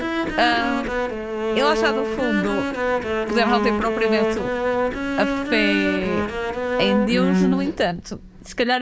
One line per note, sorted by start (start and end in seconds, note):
0.00 0.27 E4
0.30 0.57 D#4
0.58 0.85 C#4
0.87 1.09 B3
1.09 2.18 A3
2.19 2.46 D4
2.47 2.74 C#4
2.74 3.02 B3
3.03 3.27 A3
3.27 3.81 G#3
3.83 4.37 A3
4.37 4.91 B3
4.94 5.45 C#4
5.45 6.00 D4
6.03 6.29 G#3
6.29 6.54 A#3
6.54 7.08 B3
7.10 7.65 F#3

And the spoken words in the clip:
Uh, eu acho no fundo, podemos não ter propriamente a fé em Deus, no entanto, se calhar